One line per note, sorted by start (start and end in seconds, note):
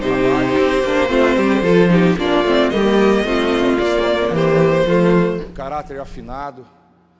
0.00 0.55 C3
0.00 0.81 D#4
0.00 1.08 G4
0.00 2.16 C5
0.57 0.83 C4
0.83 1.09 A#3
0.83 1.07 D4
1.07 1.36 A3
1.07 1.61 C4
1.07 1.35 F4
1.36 1.62 G3
1.36 1.63 G4
1.62 2.16 F3
1.62 1.89 F4
1.62 1.90 A4
1.89 2.16 D#4
1.89 2.18 G4
2.17 2.43 A#3
2.17 2.45 D4
2.17 2.73 F4
2.17 2.69 D5
2.43 2.70 A3
2.43 2.71 C4
2.69 3.23 G3
2.69 3.25 A#3
2.69 3.77 D#5
2.75 3.26 G4
3.23 3.77 A3
3.23 3.79 C4
3.23 4.33 F4
3.78 4.30 A#3
3.78 4.87 A#3
3.78 4.32 D5
4.30 4.84 E3
4.30 4.86 G4
4.30 5.43 C5
4.85 5.40 F3
4.85 5.41 A3
4.85 5.40 F4